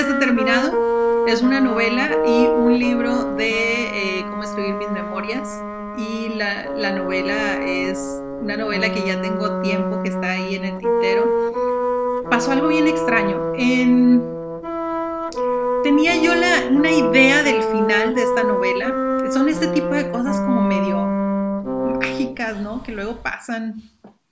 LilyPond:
\new Staff \with { instrumentName = "bassoon" } { \time 4/4 \tempo 4 = 86 cis'8 c'8 ais4 gis4 dis4 | cis4 gis2.~ | gis4. cis2~ cis8~ | cis8 fis2. ais8~ |
ais8 b4 e2~ e8~ | e4 e'4 b4 b,4 | e4 a4 b4 c'4 | f4 g2 c4 | }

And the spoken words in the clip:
está terminado, es una novela y un libro de eh, cómo escribir mis memorias. Y la, la, novela es una novela que ya tengo tiempo, que está ahí en el tintero. pasó algo bien extraño. En... Tenía yo una idea del final de esta novela. Son este tipo de cosas como medio mágicas, ¿no? Que luego pasan.